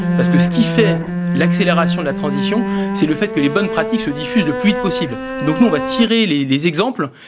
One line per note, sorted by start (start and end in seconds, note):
0.00 0.51 F3
0.51 1.02 E3
1.06 2.07 F3
2.07 3.06 G3
3.06 4.08 A3
4.08 5.09 B3
5.09 6.08 C4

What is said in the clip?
parce que ce qui fait l'accélération de la transition, c'est le fait que les bonnes pratiques se diffusent le plus vite possible. Donc nous, on va tirer les, exemples